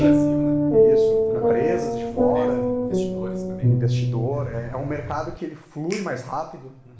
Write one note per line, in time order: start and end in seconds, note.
0.00 0.71 D4
0.71 1.41 A3
1.41 2.14 A#3
2.17 2.90 B3
2.90 3.62 F#3
3.62 4.35 B2